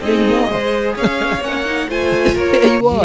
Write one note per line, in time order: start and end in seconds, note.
0.00 0.47 C4
0.00 0.46 D#4
0.00 0.49 G#4
0.00 0.94 D#5
0.46 0.94 G#3
0.46 1.40 G#4
0.46 0.95 C5
0.95 1.40 C#4
0.95 1.88 C#5
0.95 1.43 F5
1.40 1.87 A#3
1.40 1.65 C#4
1.40 1.90 F#5
1.65 1.88 D#4
1.88 2.35 A3
1.88 2.81 F4
1.88 2.33 C5
1.88 2.37 G#5
2.33 2.81 A#3
2.33 2.80 A#4
2.33 2.81 C#5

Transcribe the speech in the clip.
Yeah, you are. yeah, you are.